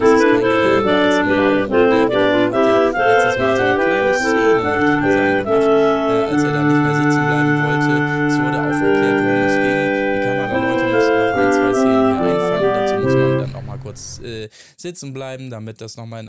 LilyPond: <<
  \new Staff \with { instrumentName = "clarinet" } { \time 4/4 \tempo 4 = 143 a'8 b'8 c''4 d''4 b'4 | c''4 d''4 e''4 f''4 | e''8 fis''8 g''2 fis''4 | g''4 e''2 fis''4~ |
fis''1~ | fis''8. g''2.~ g''16~ | g''2 f''2 | e''4 d''2 c''4 | }
  \new Staff \with { instrumentName = "clarinet" } { \time 4/4 e'4 a'2 g'4 | f'8 e'8 d'4 g'4 c''4~ | c''4 b'4 a'2 | b'4 a'2.~ |
a'1~ | a'4 ais'4 b'2~ | b'4 c''2 g'4~ | g'4 a'4 g'2 | }
  \new Staff \with { instrumentName = "clarinet" } { \time 4/4 c'8 d'8 e'4 d'2 | c'4 g'8 f'8 e'4 a'4 | g'2 e'4 d'4~ | d'4 cis'2 d'4~ |
d'1~ | d'1~ | d'4 e'2 d'4 | c'4. b16 a16 b4 e'4 | }
  \new Staff \with { instrumentName = "tuba" } { \time 4/4 a4. g8 fis4 g4 | a4 b4 c'8 b8 a8 b8 | c'8 d'8 e'8 b8 c'8 a8 d'8 d8 | g4 a2 d4~ |
d1~ | d4 g2.~ | g4 c'8 b8 a4 b4 | c'4 f4 g4 c4 | }
>>